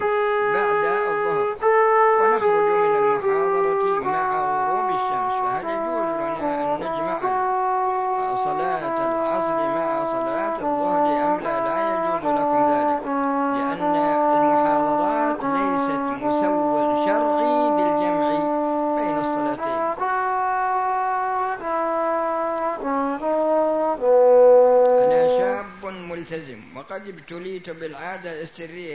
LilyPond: \new Staff \with { instrumentName = "trombone" } { \time 4/4 \tempo 4 = 75 gis'2 a'4 gis'4 | g'4 fis'2 e'4 | d'8 e'8 fis'2 e'4~ | e'4~ e'16 d'4 e'4 d'8.~ |
d'16 cis'4 d'2 cis'8.~ | cis'16 d'2.~ d'8.~ | d'8 e'8 fis'2 e'4~ | e'8 cis'8 dis'4 b2 | }